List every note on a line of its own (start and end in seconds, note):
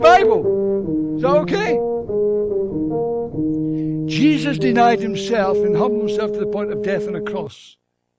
0.00 0.17 A#3
0.17 0.38 A3
0.43 0.83 G3
0.83 1.23 D#3
1.23 1.64 F3
1.64 2.06 A#3
2.07 2.49 G#3
2.49 2.70 G3
2.71 2.89 D#3
2.89 3.31 A#3
3.33 4.57 D#3
4.57 5.40 G3
5.42 7.47 G#3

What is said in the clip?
Bible. Is that okay? Jesus denied himself and humbled himself to the point of death on a cross.